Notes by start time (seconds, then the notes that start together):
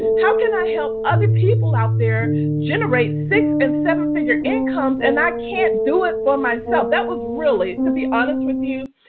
0.00 A3
1.10 A2
2.19 D3
3.31 D4
4.43 C4
4.99 A#3
5.54 A3
6.65 A#3
7.76 C4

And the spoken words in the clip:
how can I help other people out there generate six and seven figure incomes and I can't do it for myself? That was really, to be honest with you,